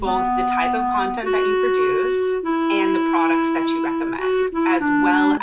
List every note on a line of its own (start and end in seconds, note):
0.04 1.22 B3
1.22 2.42 F#4
2.42 4.18 E4
4.18 4.48 F#4
4.52 4.79 E4
4.79 5.37 D4